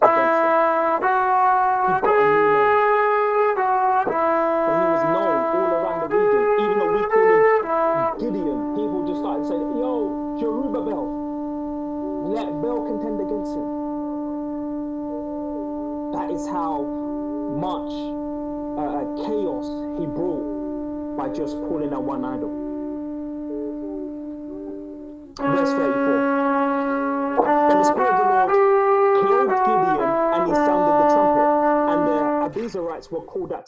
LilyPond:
\new Staff \with { instrumentName = "trombone" } { \time 4/4 \tempo 4 = 59 e'4 fis'4 gis'4. fis'8 | e'2 gis'4 a'8 e'8 | d'1~ | d'1~ |
d'1~ | d'1~ | d'4 cis'2 d'8 fis'8 | g'4 fis'8 e'8 d'2 | }